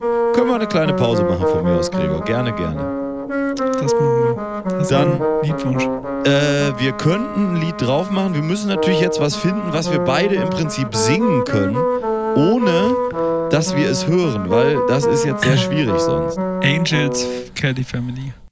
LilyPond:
\new Staff \with { instrumentName = "bassoon" } { \time 4/4 \tempo 4 = 110 ais4 gis8 fis8 f8 dis8 f8 fis8 | gis4 cis4 cis'8 c'8 ais4 | gis8 fis8 f8 dis8 cis8 c8 cis4 | gis1 |
dis4 gis4 f4 fis8 gis8 | a8 b8 cis'8 b8 a4 b4 | e4 fis4 gis8 ais8 b8 ais8 | gis8 fis8 e4 fis4 b,4 | }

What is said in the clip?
Können wir eine kleine Pause machen von mir aus, Gregor? Gerne, gerne. Das machen wir. Hast Dann- du einen Liedwunsch? Äh, wir könnten ein Lied drauf machen. Wir müssen natürlich jetzt was finden, was wir beide im Prinzip singen können, ohne dass wir es hören, weil das ist jetzt sehr schwierig sonst. Angels Caddy Family.